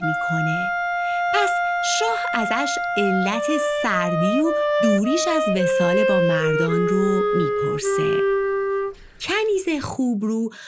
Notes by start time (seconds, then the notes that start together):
0.00 F5
3.31 D5
3.89 D#5
4.43 D5
5.02 D#5
5.56 C5
6.40 A#4
6.68 G#4
7.81 G4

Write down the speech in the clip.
می‌کنه. پس شاه ازش علت سردی و دوریش از وسال با مردان رو می‌پرسه. کنیز خوب رو